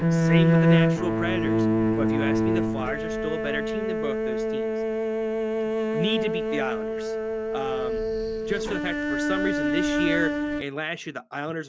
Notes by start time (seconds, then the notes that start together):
0.00 E3
0.96 A2
2.85 A3
8.71 D4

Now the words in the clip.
Same with the Nashville Predators. But if you ask me, the Flyers are still a better team than both those teams. Need to beat the Islanders. Um, just for the fact that for some reason this year and last year the Islanders